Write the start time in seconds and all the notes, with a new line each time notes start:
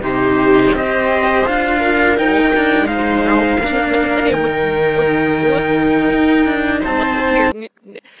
0.00 C3 D#4 G4 C5
0.73 C4 G4 C5 D#5
1.44 D4 F4 F5
1.79 A#4
2.16 D#4 G5
2.55 D4
2.85 G#3 D#4 C5 F5
3.59 A#3 D4 A#4
4.31 D#3 D#4 G5
6.09 D#4
6.45 D4
6.80 C4 C5 A5